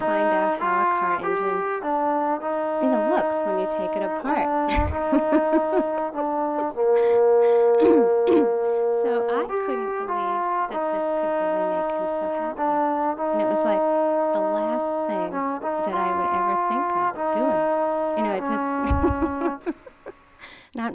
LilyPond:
\new Staff \with { instrumentName = "trombone" } { \time 4/4 \tempo 4 = 98 dis'4 f'4 g'4 d'4 | dis'2. d'4 | dis'2 d'4 ais4~ | ais2.~ ais8 g'8~ |
g'8 f'4 dis'2~ dis'8~ | dis'8 d'4 dis'2~ dis'8~ | dis'4 cis'8 dis'8 f'2 | dis'2 cis'2 | }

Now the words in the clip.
find out how a car engine, you know, looks when you take it apart. so I couldn't believe that this could really make him so happy. And it was like the last thing that I would ever think of doing. You know, it's just not